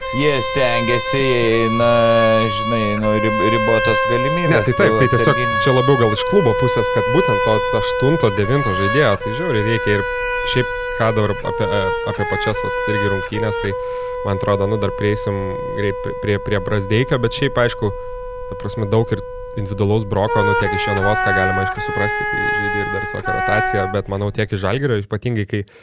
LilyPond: \new Staff \with { instrumentName = "oboe" } { \time 4/4 \tempo 4 = 80 c''2 cis''2 | c''2~ c''16 cis''4.~ cis''16~ | cis''16 b'2. cis''8.~ | cis''16 b'2. ais'8.~ |
ais'16 gis'8 b'4 ais'8 b'4.~ b'16~ | b'1~ | b'2. ais'8 gis'8 | fis'4 gis'2 fis'4 | }